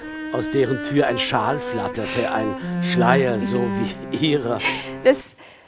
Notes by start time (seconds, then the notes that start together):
0.00 D#4
0.63 D4
0.95 C4
1.30 B3
1.95 C4
2.61 F3
3.24 G3
3.90 C3